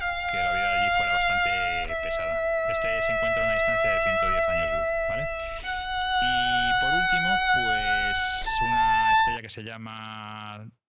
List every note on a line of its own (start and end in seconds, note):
0.00 1.87 F5
1.88 5.62 E5
5.62 8.43 F#5
8.45 9.37 A5